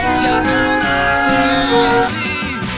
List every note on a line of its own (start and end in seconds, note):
0.00 0.43 B2
0.00 0.86 D#4
0.00 0.30 B4
0.00 0.41 F#5
0.30 0.41 A4
0.41 0.82 C4
0.41 1.67 G#4
0.41 0.83 G#5
0.82 1.23 C#4
0.82 2.08 C#4
0.82 1.67 F5
1.23 1.65 C4
1.67 2.08 A#3
1.67 2.08 A#4
1.67 2.08 F#5